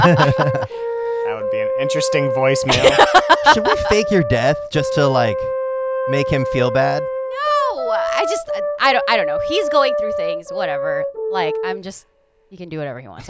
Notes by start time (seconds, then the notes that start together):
0.00 C5
0.70 A#4
1.38 C5
2.76 D5
4.73 C5
7.43 D5
7.77 E5
8.47 D5
8.82 C#5
9.10 D5
10.46 C#5
11.14 A4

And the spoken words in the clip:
That would be an interesting voicemail. Should we fake your death just to like make him feel bad? No, I just, I, I don't, I don't know. He's going through things, whatever. Like, I'm just, he can do whatever he wants.